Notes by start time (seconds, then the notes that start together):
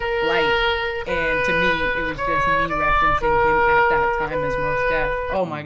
0.00 A#4
1.07 B4
2.17 C#5
2.68 D5
3.21 A#4
4.31 B4